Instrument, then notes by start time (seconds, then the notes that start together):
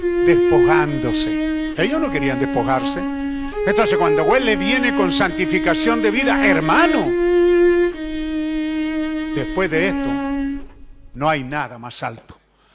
viola
0.00 F4
0.86 D#4
1.78 C#4
3.52 G#4
4.38 C#4
5.28 D#4
6.15 C#4
6.61 D#4
7.04 F4
7.93 D#4
9.71 C#4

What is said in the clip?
despojándose. Ellos no querían despojarse. Entonces cuando Wesley viene con santificación de vida, hermano, después de esto, no hay nada más alto.